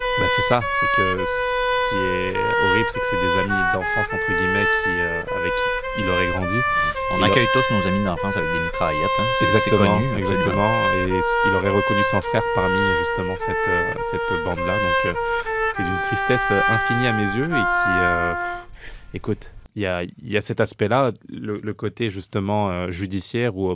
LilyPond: \new Staff \with { instrumentName = "oboe" } { \time 4/4 \tempo 4 = 103 b'4 cis''4 b'2 | ais'4 b'4 fis'8 gis'8 a'4~ | a'4 b'4 c''4 d''4 | c''2 b'4 c''4~ |
c''4. b'8 c''4 ais'4 | c''4 ais'2 a'4 | ais'4 c''4 ais'8 a'8 g'4~ | g'2 f'2 | }